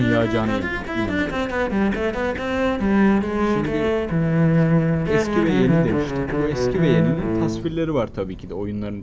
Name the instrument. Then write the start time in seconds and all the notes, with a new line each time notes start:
cello
0.00 D4
0.23 E4
0.46 C4
0.62 F4
0.87 E4
1.08 D4
1.30 C4
1.50 B3
1.70 G3
1.95 A3
2.13 B3
2.38 C4
2.79 G3
3.21 G#3
3.65 A3
4.10 E3
5.06 A3
5.25 G#3
5.47 F#3
5.67 E3
5.91 D3
6.07 C#3
6.31 D3
6.52 B2
6.76 E3
7.20 A2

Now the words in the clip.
yağacağına in- inanılıyor. Şimdi eski ve yeni demiştik. Bu eski ve yeninin tasvirleri var tabii ki de oyunların